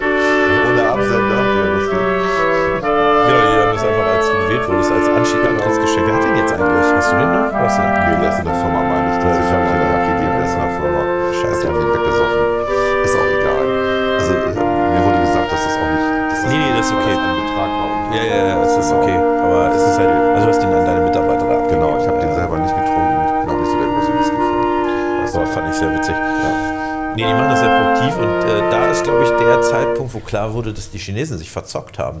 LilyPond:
<<
  \new Staff \with { instrumentName = "flute" } { \time 4/4 \tempo 4 = 64 d''2 e''4 f''4 | e''8 d''4. c''4 d''4 | e''4 f''2~ f''8 c''8~ | c''8 d''2 dis''4 f''8~ |
f''8 g''2 gis''4 f''8~ | f''1 | g''4 ais''4. gis''8 g''4~ | g''4 f''4 dis''4 d''4 | }
  \new Staff \with { instrumentName = "oboe" } { \time 4/4 a'4 b'4 cis''4 d''4 | cis''4 a'4. g'8 f'4 | g'4 a'2.~ | a'8 ais'4 d''4 c''4 ais'8~ |
ais'4. c''2 ais'8~ | ais'1~ | ais'1~ | ais'4 c''4 ais'8 a'8 ais'4 | }
  \new Staff \with { instrumentName = "clarinet" } { \time 4/4 fis'4 g'2 a'4~ | a'4 f'4 e'4 d'8 c'8 | ais4 c'2~ c'8 f'8~ | f'4. g'2 f'8~ |
f'8 dis'2. d'8~ | d'1 | dis'4 f'8 dis'8 f'4 dis'4~ | dis'4 c'4 f'2 | }
  \new Staff \with { instrumentName = "bassoon" } { \time 4/4 d'4 g4 fis8 e8 d4 | a4 d'4 a4 ais8 a8 | g4 f2.~ | f8 ais4 b4 c'4 d'8~ |
d'8 dis'4 c'4 gis4 ais8~ | ais1 | dis'4 d'2 dis'4~ | dis'4 a4 f4 ais4 | }
>>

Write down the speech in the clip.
Ohne Absender, sehr lustig. Genau, die haben das einfach, als du gewählt wurdest, als Anschied Genau. Antrittsgeschenk. Wer hat den jetzt eigentlich? Hast du den noch oder hast du den Nee, abgegeben? der ist in der Firma, meine ich. Tatsächlich habe ich den nicht abgegeben, Ja, der ist in der Firma. scheiß Ich drauf. den weggesoffen. Ist auch egal. Also äh, mir wurde gesagt, dass das auch nicht, dass das Nee, nee, das ist okay. ein Betrag war unter ja, ja, ja, es ist genau. okay. Aber Das es ist halt, okay. also du hast den an deine Mitarbeiter da abgegeben. genau, ich habe ja, den selber nicht getrunken. Ich bin auch nicht so der große Whisky-Fan. Weißt Aber fand ich sehr witzig. Ja. Nee, die machen das sehr proaktiv und äh, da ist, glaube ich, der Zeitpunkt, wo klar wurde, dass die Chinesen sich verzockt haben.